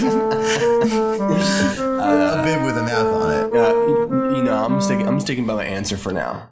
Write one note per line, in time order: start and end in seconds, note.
0.00 0.57 A3
0.57 0.87 A#3
0.88 1.17 A3
1.17 1.75 G3
1.75 2.03 C4
2.03 2.32 D4
2.33 2.90 D#4
2.90 3.48 A3
3.50 4.08 A#3
4.08 4.66 C4
4.66 5.24 G3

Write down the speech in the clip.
it. a bib with a mouth on it. Uh, you know, I'm sticking. I'm sticking by my answer for now.